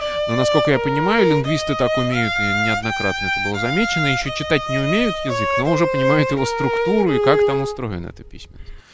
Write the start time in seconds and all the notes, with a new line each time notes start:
0.00 D5
0.73 A#4
1.44 D#5
2.12 F5
2.82 G5
3.54 F5
4.25 D#5
5.29 C#5
5.65 C5
6.37 A#4
7.06 G#4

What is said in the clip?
Но, насколько я понимаю, лингвисты так умеют, и неоднократно это было замечено, еще читать не умеют язык, но уже понимают его структуру и как там устроена эта письменность.